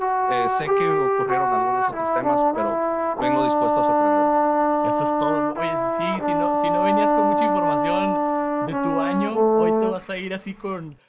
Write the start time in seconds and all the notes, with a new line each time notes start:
0.00 F#4
0.67 G4
1.28 F#4
1.92 E4
2.22 D4
2.53 E4
3.20 D4
5.54 E4
6.18 D4
8.70 C#4
9.31 A3